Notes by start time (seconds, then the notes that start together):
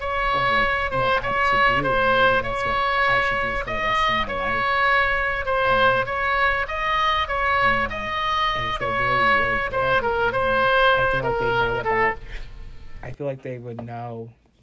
0.00 C#5
0.90 C5
1.22 C#5
1.83 C5
2.42 C#5
3.66 D#5
4.27 C#5
5.45 C5
6.05 C#5
6.67 D#5
7.28 C#5
7.90 D#5
8.79 C#5
9.71 C5
10.02 A#4
10.32 C5
11.23 A#4
11.84 A4